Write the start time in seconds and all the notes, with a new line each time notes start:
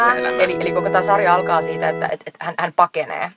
0.00 B3 F#4 D#5
0.47 E3 G#4 E5